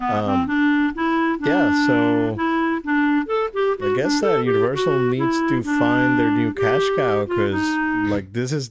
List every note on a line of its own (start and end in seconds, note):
0.00 0.24 B3
0.24 0.46 C4
0.46 0.93 D4
0.94 1.39 E4
1.39 2.32 D4
2.35 2.82 E4
2.83 3.26 D4
3.26 3.49 A4
3.53 3.76 G4
3.77 4.00 F#4
4.00 4.21 D4
4.21 4.44 A4
4.44 4.68 G4
4.73 5.15 F#4
5.15 5.62 E4
5.62 6.55 D4
6.55 7.25 G4
7.26 7.49 F4
7.49 8.18 D#4